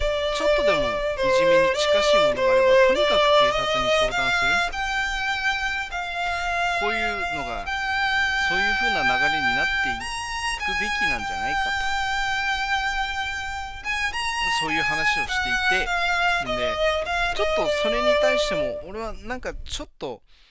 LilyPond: \new Staff \with { instrumentName = "violin" } { \time 4/4 \tempo 4 = 102 d''2 c''4 d''4 | c''4 d''4 dis''4 f''4 | g''2 f''2~ | f''4 g''2.~ |
g''4 ais''4 gis''4 g''4~ | g''2.~ g''8 gis''8 | ais''4 gis''4 fis''4 f''4 | dis''4 f''8 dis''8 d''2 | }